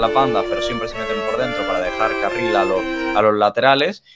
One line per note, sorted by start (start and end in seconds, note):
0.00 0.43 D4
0.00 0.91 F4
0.00 0.45 A4
0.00 0.93 D5
0.44 0.90 A#3
0.44 0.91 D5
0.91 1.38 A3
0.91 1.83 A4
0.91 1.37 C#5
0.91 1.39 E5
1.37 1.84 D4
1.37 1.82 D5
1.37 1.84 F5
1.82 2.29 E4
1.82 2.27 G4
1.82 2.94 C5
1.82 2.28 G5
2.27 2.73 F4
2.27 2.74 F4
2.27 2.74 A5
2.74 3.21 C4
2.74 3.20 E4
2.74 3.21 G5
2.94 3.17 A#4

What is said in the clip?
las bandas, pero siempre se meten por dentro para dejar carril a, a los laterales